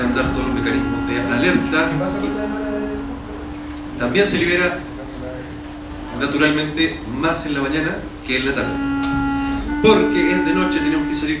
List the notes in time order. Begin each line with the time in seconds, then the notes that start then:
0.00 C#4
3.21 D4
8.56 C#4
9.64 D4